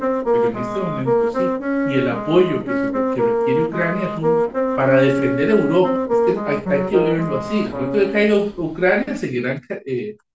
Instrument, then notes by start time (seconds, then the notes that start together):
bassoon
0.00 C4
0.24 A#3
0.53 G#3
1.05 A#3
1.33 C4
1.59 C#4
2.10 G#3
2.66 C#4
2.92 C4
3.16 A#3
3.70 G#3
4.21 A#3
4.53 C4
4.80 C#4
5.82 C4
6.08 A#3
6.34 G#3
6.65 F#3
6.91 D#3
7.16 G#3
7.70 C#3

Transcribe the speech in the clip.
pero en este momento sí. Y el apoyo que, se, que requiere Ucrania es un para defender Europa. Es que hay, hay que verlo así. En el momento de caiga Ucrania, seguirán eh,